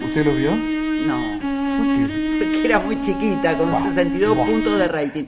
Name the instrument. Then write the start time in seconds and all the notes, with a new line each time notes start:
viola
0.00 D#4
1.40 C#4
2.08 D#4
2.81 C#4
4.20 D#4